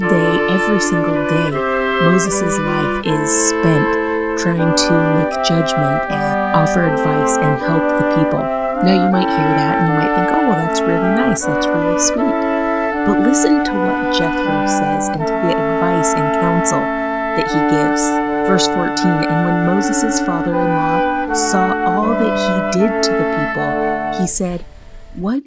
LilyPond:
<<
  \new Staff \with { instrumentName = "flute" } { \time 4/4 \tempo 4 = 79 d''2 e''4 d''4 | c''2 d''4 e''4 | d''4 c''4 d''4 e''8 f''8 | g''4 fis''4 e''4 d''4 |
e''4 fis''2 g''4 | e''2. fis''4~ | fis''2. g''4 | fis''4 e''2 fis''4 | }
  \new Staff \with { instrumentName = "oboe" } { \time 4/4 a'4. b'8 c''4 b'4 | a'2 g'2~ | g'1 | a'2~ a'8 g'8 fis'8 b'8 |
a'2 b'2 | a'1~ | a'2. b'4 | fis'4 b'4 a'2 | }
  \new Staff \with { instrumentName = "clarinet" } { \time 4/4 f'2 g'4. f'8 | e'2 d'4 c'4 | b4 c'4 d'4 c'8 d'8 | e'4 d'4 cis'4 d'4 |
e'4 d'2. | cis'2. d'4~ | d'1~ | d'2 cis'4 a4 | }
  \new Staff \with { instrumentName = "bassoon" } { \time 4/4 d4 d'4 c'4 g4 | a2 b4 c'4 | g4 a4 b4 c'4 | cis'4 d'4 a4 b4 |
cis'4 d'4 b4 g4 | a2. d'4 | d4 d'4 cis'4 b4 | a4 g4 a4 d4 | }
>>